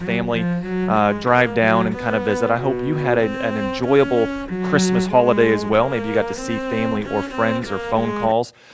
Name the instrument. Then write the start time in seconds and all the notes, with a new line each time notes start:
cello
0.00 F#3
0.34 F3
0.62 F#3
0.95 G#3
1.28 A#3
1.61 F#3
1.92 B3
2.57 B2
3.19 C4
3.84 C#4
4.49 F#3
5.08 G#3
5.77 A#3
6.37 C4
7.05 C#4
7.30 C4
7.65 A#3
7.96 G#3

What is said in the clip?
family uh, drive down and kind of visit. I hope you had a, an enjoyable Christmas holiday as well. Maybe you got to see family or friends or phone calls.